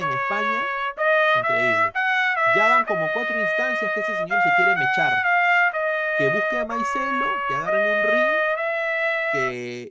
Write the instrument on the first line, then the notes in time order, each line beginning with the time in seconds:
trumpet
0.00 C#5
0.97 D#5
1.42 E5
1.94 F#5
2.36 E5
2.86 D#5
4.29 F5
4.76 F#5
5.24 F5
5.72 D#5
6.70 C#5
7.65 D#5
8.56 E5